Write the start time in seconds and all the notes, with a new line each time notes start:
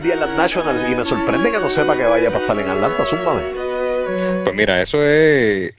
0.00 D#4 F#4 A#4 F#5
0.25 C#4 E4
0.50 B3 D#4 D#5 G#5
1.02 C#4 E4 C#5 A5
1.27 G#5
1.53 D#4 F#4 F#5
1.75 B4
2.01 E4 G#5
2.28 D#4 F#4 F#5
2.53 C#4 G#4 C#5 E5
2.79 B3
3.00 A#3 F#4
3.54 B3 B4 D#5
4.05 F#3 C#5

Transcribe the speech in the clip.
día en las Nationals y me sorprende que no sepa que vaya a pasar en Atlanta. Zúmbame. Pues mira, eso es